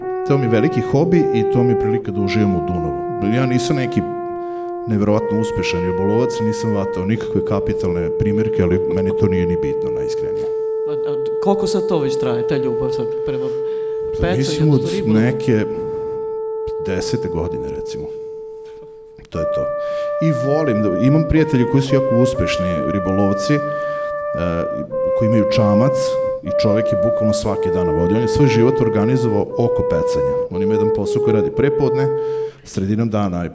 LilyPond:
\new Staff \with { instrumentName = "horn" } { \time 4/4 \tempo 4 = 59 fis'4 g'4 f'2~ | f'4 ais'2 a'4~ | a'1~ | a'1~ |
a'2. d''4~ | d''4 ais'8 c''8 d''2~ | d''8 c''4. d''4 a'4~ | a'4 b'4 a'8 gis'8 a'4 | }